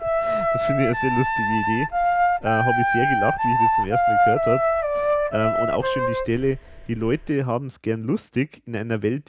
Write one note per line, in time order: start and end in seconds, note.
0.00 0.92 E5
0.92 1.88 A5
1.91 2.39 F5
2.44 3.37 G5
3.37 3.86 A5
3.90 4.35 F5
4.35 4.82 E5
4.82 5.30 D5
5.30 5.79 E5
5.81 6.29 C5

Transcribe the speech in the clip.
das finde ich eine sehr lustige Idee. Äh, habe ich sehr gelacht, wie ich das zum ersten Mal gehört habe. Ähm, und auch schön die Stelle, die Leute haben es gern lustig in einer Welt,